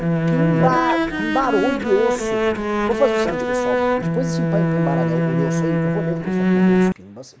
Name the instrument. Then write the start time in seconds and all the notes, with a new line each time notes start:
cello
0.00 E3
0.73 E4
1.10 D#4
1.44 C#4
1.82 B3
2.19 A3
2.56 G#3
2.91 A3
3.29 B3
4.01 E3
6.25 F#3